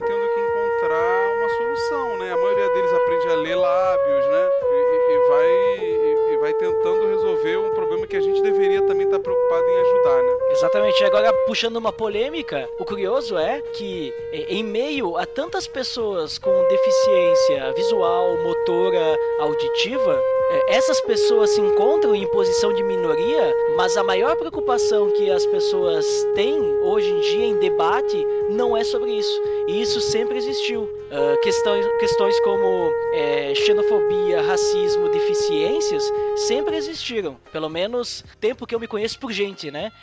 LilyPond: \new Staff \with { instrumentName = "horn" } { \time 4/4 \tempo 4 = 52 ais'2 b'4 cis''4 | b'4 a'2 g'4 | b'4 c''4 ais'2~ | ais'2~ ais'16 c''4 ais'8.~ |
ais'4~ ais'16 c''4 gis'4 ais'8.~ | ais'4~ ais'16 gis'2~ gis'8.~ | gis'2. ais'4~ | ais'4 gis'2. | }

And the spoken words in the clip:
tendo que encontrar uma solução, né? A maioria deles aprende a ler lábios, né? E, e vai, e, e, vai tentando resolver um problema que a gente deveria também estar tá preocupado em ajudar, né? Exatamente. Agora, puxando uma polêmica, o curioso é que, em meio a tantas pessoas com deficiência visual, motora, auditiva, é, essas pessoas se encontram em posição de minoria, mas a maior preocupação que as pessoas têm hoje em dia em debate não é sobre isso. E isso sempre existiu. Uh, questões, questões como é, xenofobia, racismo, deficiências sempre existiram. Pelo menos tempo que eu me conheço por gente, né?